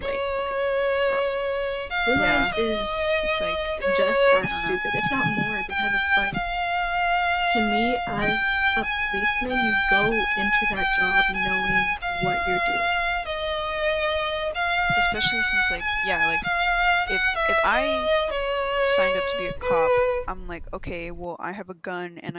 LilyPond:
\new Staff \with { instrumentName = "violin" } { \time 4/4 \tempo 4 = 95 cis''2. f''4 | dis''2 cis''4 gis''4~ | gis''4 g''4 f''2~ | f''4 g''4 gis''4 g''4 |
gis''4 g''4 gis''4 f''4~ | f''4 dis''2 f''4 | fis''4 gis''4 f''4 fis''8 e''8 | dis''4 cis''2 b'4 | }